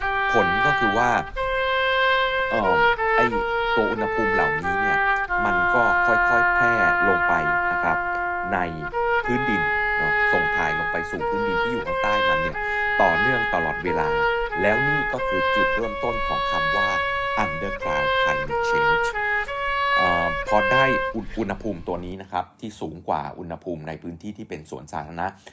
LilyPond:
\new Staff \with { instrumentName = "oboe" } { \time 4/4 \tempo 4 = 91 g'2 c''2 | ais'8 a'8 ais'4 a'4 g'4 | f'1~ | f'4. ais'8 gis'2~ |
gis'4 ais'4 c''4 gis'4~ | gis'4 ais'4 gis'4 c''4 | cis''2. c''4 | ais'4 gis'8 cis''4. c''4 | }